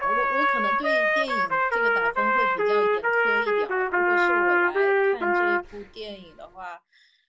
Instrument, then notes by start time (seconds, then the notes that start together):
trumpet
0.00 C#5
0.83 D#5
1.27 C#5
1.50 C5
1.71 A#4
2.15 C5
2.58 G#4
3.03 A#4
3.45 G#4
3.69 F#4
3.92 F4
4.75 G4
5.21 F4